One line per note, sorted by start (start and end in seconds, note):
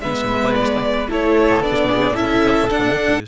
0.00 1.07 G#3
0.00 1.09 B3
0.00 1.09 B4
0.00 0.54 E5
0.54 1.08 D5
1.09 1.60 A3
1.09 1.62 E4
1.09 1.89 A4
1.09 1.62 C#5
1.60 2.14 B3
1.60 2.14 D4
1.60 2.15 D5
1.89 2.14 G#4
2.14 2.68 C#4
2.14 2.68 E4
2.14 3.20 A4
2.14 2.69 E5
2.70 3.20 D4
2.70 3.20 F#5